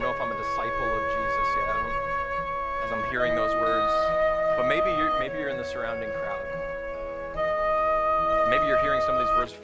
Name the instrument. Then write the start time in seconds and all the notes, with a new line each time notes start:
flute
0.00 C#5
3.16 D#5
5.25 C#5
7.35 D#5